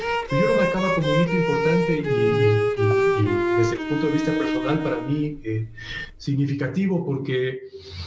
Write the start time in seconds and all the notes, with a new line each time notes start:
0.00 A#4
0.29 C5
0.76 C#5
1.01 C5
1.26 A#4
2.04 G#4
2.76 G4
3.25 F4
3.77 D#4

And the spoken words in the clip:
Yo lo marcaba como un hito importante y, y, desde el punto de vista personal para mí eh, significativo porque,